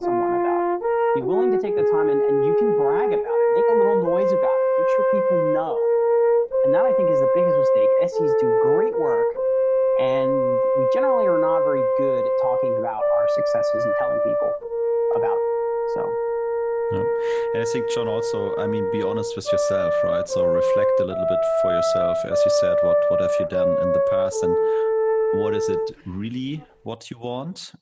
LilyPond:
\new Staff \with { instrumentName = "horn" } { \time 4/4 \tempo 4 = 74 f'4 ais'8 fis'8 gis'2 | ais'4 c''2 ais'4 | c''2 a'4 ais'8 c''8~ | c''1 |
d''2 ais'2~ | ais'1 | d''4 c''4 e''4. d''8~ | d''4 cis''4 a'2 | }